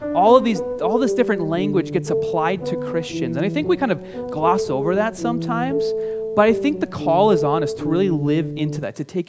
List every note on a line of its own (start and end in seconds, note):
0.00 0.25 D4
0.25 0.51 C4
0.54 0.80 B3
0.80 1.03 A3
1.03 1.54 G3
1.54 2.05 D3
2.05 2.57 A3
2.61 3.10 B3
3.10 3.61 E3
3.62 4.13 F#3
4.13 4.39 B3
4.40 4.66 A3
4.66 4.92 G#3
4.93 5.18 F#3
5.18 5.68 E3
5.68 6.46 A3
6.48 6.71 G3
6.71 6.97 F#3
6.97 7.23 D3
7.25 7.77 A3
7.78 8.81 D3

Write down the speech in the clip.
All of these, all this different language gets applied to Christians. And I think we kind of gloss over that sometimes, but I think the call is on us to really live into that, to take